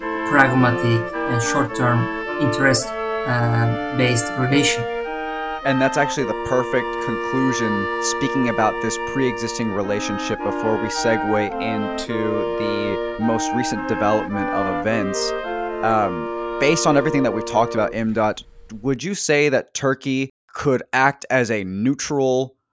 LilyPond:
<<
  \new Staff \with { instrumentName = "flute" } { \time 4/4 \tempo 4 = 107 c''4 d''2 cis''4 | d''4 e''4 f''2~ | f''4 g''4 a''4 ais''4~ | ais''1~ |
ais''4. gis''2 g''8~ | g''8 f''8 dis''8 d''2 g''8~ | g''8 gis''4 g''8 f''8 dis''4 f''8 | dis''8 d''2.~ d''8 | }
  \new Staff \with { instrumentName = "oboe" } { \time 4/4 a'2 g'4 a'4~ | a'4 cis''4 d''2~ | d''4 dis''2 d''4~ | d''1~ |
d''4. dis''4 ais'4.~ | ais'8 c''4 ais'2~ ais'8~ | ais'8 c''4 d''4 c''4.~ | c''8 ais'2.~ ais'8 | }
  \new Staff \with { instrumentName = "clarinet" } { \time 4/4 e'4 f'4 e'8 d'8 e'4 | f'4 a'2. | ais'2 c''4 f'4~ | f'1~ |
f'4. dis'4 f'4 dis'8~ | dis'8 c'4 f'2 dis'8~ | dis'4. d'4 g'4 f'8~ | f'1 | }
  \new Staff \with { instrumentName = "bassoon" } { \time 4/4 a4 f4 ais4 a4 | d4 a4 d'2 | ais4 dis'4 c'4 ais4~ | ais1~ |
ais4. c'4 d'4 dis'8~ | dis'8 a4 ais2 dis'8~ | dis'8 c'4 b4 c'8 ais8 a8~ | a8 ais2.~ ais8 | }
>>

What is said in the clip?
pragmatic and short-term interest-based uh, relation. And that's actually the perfect conclusion. Speaking about this pre existing relationship before we segue into the most recent development of events, um, based on everything that we've talked about, Imdat, would you say that Turkey could act as a neutral